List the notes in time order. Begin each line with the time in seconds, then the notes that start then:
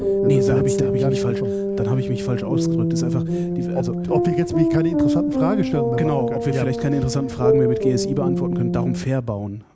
0.00 G3
2.46 E3
3.27 F3
4.08 F4
4.52 E4
4.91 D4
5.33 C4
5.73 A#3
7.40 A3
7.80 G3
8.20 F3